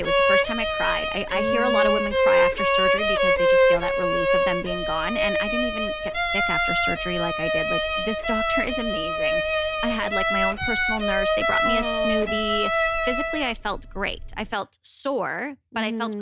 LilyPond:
\new Staff \with { instrumentName = "violin" } { \time 4/4 \tempo 4 = 142 cis''4 dis''2 cis''4~ | cis''4 c''4 cis''4 dis''8 cis''8 | c''4 cis''2 dis''4~ | dis''2~ dis''8 f''4.~ |
f''8 dis''2. e''8~ | e''8 dis''2.~ dis''8 | e''4 fis''4 dis''4 e''4 | dis''4 e''2. | }